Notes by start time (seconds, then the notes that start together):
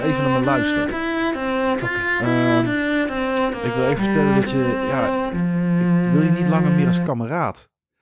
0.00 C4
0.44 D4
0.92 E4
1.34 C4
1.81 F4
2.24 E4
2.65 D4
3.08 C4
3.53 A#3
3.98 G3
4.45 C4
5.32 F3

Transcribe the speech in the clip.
even naar me luistert. Oké. Ehm, ik wil even vertellen dat je, ja, ik, ik wil je niet langer meer als kameraad.